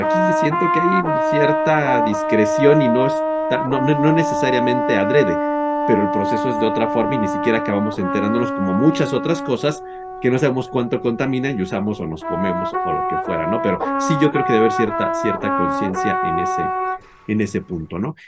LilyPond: \new Staff \with { instrumentName = "trombone" } { \time 4/4 \tempo 4 = 113 dis'4 f'4 dis'4. d'8 | dis'2. d'4~ | d'1~ | d'2. cis'4~ |
cis'2 fis'2~ | fis'2. e'4 | fis'4 e'4 cis'4 fis'4 | e'4 cis'4 fis'2 | }